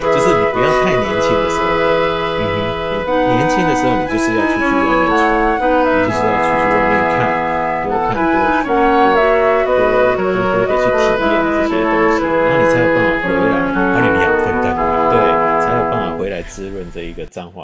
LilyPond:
<<
  \new Staff \with { instrumentName = "flute" } { \time 4/4 \tempo 4 = 118 e''4 dis''4 e''2~ | e''2 fis''2 | gis''2 fis''4. e''8~ | e''2.~ e''8 fis''8 |
gis''4 fis''4 e''4 dis''4 | cis''4 dis''4 e''8 dis''8 cis''4 | b'2 cis''4 a'4~ | a'4 gis'2. | }
  \new Staff \with { instrumentName = "oboe" } { \time 4/4 b'1~ | b'1~ | b'4 cis''2 b'4 | gis'2.~ gis'8 a'8 |
b'4 cis''2 b'4 | ais'4 b'2 a'4 | gis'2. fis'4~ | fis'4 e'2. | }
  \new Staff \with { instrumentName = "clarinet" } { \time 4/4 gis'4 fis'4 gis'2~ | gis'2 dis'2 | e'2. dis'4 | b1 |
e'8 dis'8 cis'4 fis'2~ | fis'2 e'2~ | e'2 cis'2 | b1 | }
  \new Staff \with { instrumentName = "bassoon" } { \time 4/4 e4 b4 e2~ | e2 b2 | e'8 dis'8 cis'8 b8 a4 b4 | e1 |
e'4 ais2 b4 | fis4 b8 a8 gis4 a4 | e2 f4 fis8 e8 | dis8 b,8 e2. | }
>>